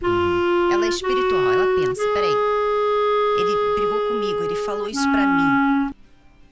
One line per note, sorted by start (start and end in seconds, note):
0.01 0.99 F4
1.00 1.95 F#4
1.95 4.90 G#4
4.92 5.90 C#4